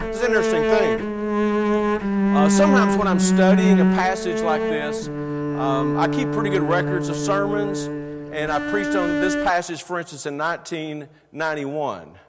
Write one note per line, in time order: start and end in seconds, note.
0.00 0.98 A3
1.00 2.00 G#3
2.00 3.00 G3
3.01 4.01 F#3
4.02 5.02 A3
5.02 8.47 D3
8.47 9.47 D4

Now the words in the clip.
It's an interesting thing. Uh, sometimes when I'm studying a passage like this, um, I keep pretty good records of sermons, and I preached on this passage, for instance, in 1991.